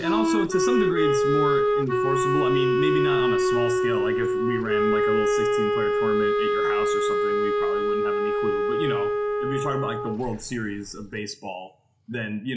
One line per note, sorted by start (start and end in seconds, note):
0.00 0.46 E4
0.47 0.92 F#4
0.92 1.84 G#4
1.86 4.63 F#4
4.64 10.18 G#4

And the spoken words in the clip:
And also, to some degree, it's more enforceable. I mean, maybe not on a small scale. Like if we ran like a little 16 player tournament at your house or something, we probably wouldn't have any clue. But, you know, if you're talking about like the World Series of baseball, then, you